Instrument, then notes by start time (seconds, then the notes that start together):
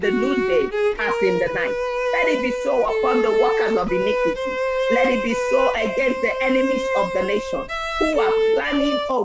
violin
0.02 F#4
0.71 G#4
0.97 A#4
1.45 B4
2.87 A4
3.87 B4
4.35 C5
5.28 B4
5.77 C5
7.68 E5
8.14 A4
8.64 D5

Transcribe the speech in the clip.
the noonday as in the night. Let it be so upon the workers of iniquity. Let it be so against the enemies of the nation who are planning, oh